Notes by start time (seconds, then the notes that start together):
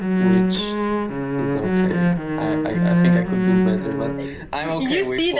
0.00 F#3
0.57 G#3
1.09 C#3
1.62 F#3
1.92 F3
2.16 D#3
2.74 F3
3.25 F#3
3.80 C#3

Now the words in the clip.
which is okay. I, I, I think I could do better, but I'm okay you see four.